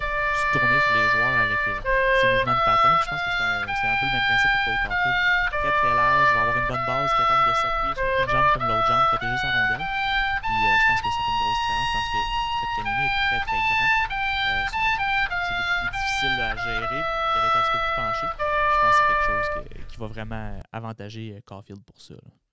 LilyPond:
\new Staff \with { instrumentName = "oboe" } { \time 4/4 \tempo 4 = 98 d''2. c''4 | e''4 f''4 g''2 | f''4 d''2 e''4~ | e''4 c''8 d''8 e''4 fis''4 |
g''4 a''4 ais''2~ | ais''4 g''4 a''4 g''4 | a''8 g''8 f''4 g''4 f''8 e''8~ | e''2 d''2 | }